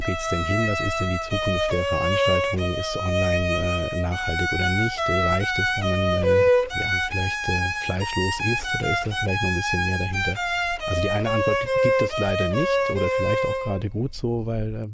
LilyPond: \new Staff \with { instrumentName = "violin" } { \time 4/4 \tempo 4 = 139 e''2. dis''4 | cis''2 dis''2~ | dis''4. fis''2 e''8~ | e''8 fis''4 dis''4 b'4 fis''8~ |
fis''8 gis''2 ais''4 gis''8 | fis''8 f''8 fis''8 gis''2 g''8 | f''4 dis''4 cis''4 c''4 | dis''4 cis''4 c''2 | }